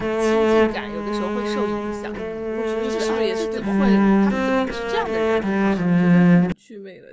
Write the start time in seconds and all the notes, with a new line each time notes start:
0.00 A3
0.69 G#3
2.17 A3
3.63 G3
4.30 C4
4.70 A#3
5.06 A3
5.42 G3
5.77 F3